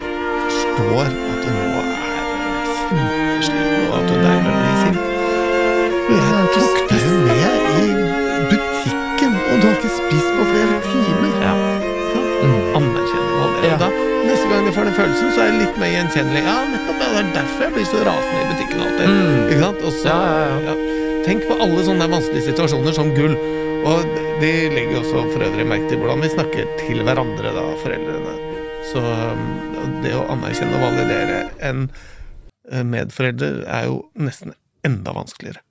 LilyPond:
<<
  \new Staff \with { instrumentName = "violin" } { \time 4/4 \tempo 4 = 61 ais'4 f''2 g''4 | dis''4 f''4 cis''4 dis''4 | f''4 fis''4 f''4 dis''4~ | dis''4 cis''4 c''4 f''4 |
g''2 gis''2 | g''1~ | g''1~ | g''2. f''4 | }
  \new Staff \with { instrumentName = "violin" } { \time 4/4 f'2 ais'2 | a'8 ais'8 c''4 ais'4 gis'4~ | gis'4 ais'8 c''8 cis''2 | c''4 ais'4 a'4 ais'4~ |
ais'2 c''4 ais'4~ | ais'1~ | ais'1~ | ais'1 | }
  \new Staff \with { instrumentName = "viola" } { \time 4/4 d'4 c'4 d'4 dis'8 d'8 | c'4 f'4. fis'8 f'8 dis'8 | cis'4. dis'8 f'4 ais4 | f'2 dis'4 f'4 |
dis'2. f'4 | dis'1~ | dis'1~ | dis'2. f'4 | }
  \new Staff \with { instrumentName = "cello" } { \time 4/4 ais4 a4 ais4 dis4 | f8 g8 a4 ais4 c'4 | cis'4 ais4. gis8 g4 | a4 ais4 c'4 d'4 |
dis'4 cis'4 c'4 d'4 | dis'2. dis4~ | dis1~ | dis4 dis'2 d'4 | }
>>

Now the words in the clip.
Jeg forstår at du nå er kjempesliten, og at du dermed blir sint. Og jeg tok deg jo med i i butikken, og du har ikke spist på flere timer. Ja. Ikke sant? Mm. Anerkjenne hva det er. Ja. Da, neste gang de får den følelsen, så er det litt mer gjenkjennelig. Ja, nettopp, ja, det er derfor jeg blir så rasende i butikken alltid. Mm. Ikke sant? Også, ja. Tenk på alle sånne vanskelige situasjoner som gull. Og de legger også for øvrig merke til hvordan vi snakker til hverandre, da, foreldrene. Så um, det å anerkjenne og validere en eh, medforelder er jo nesten enda vanskeligere.